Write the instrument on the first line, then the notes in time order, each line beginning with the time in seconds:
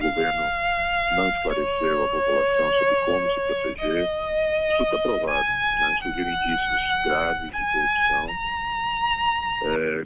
violin
0.00 F5
1.50 C#5
3.78 D#5
5.26 G#5
6.01 F#5
7.52 G#5
8.27 A#5